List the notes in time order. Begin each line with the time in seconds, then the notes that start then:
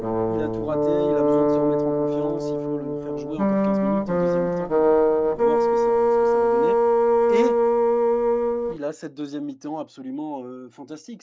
0.00 A2
0.67 D3
3.37 G3
4.07 F3
4.68 D#3
5.37 A#3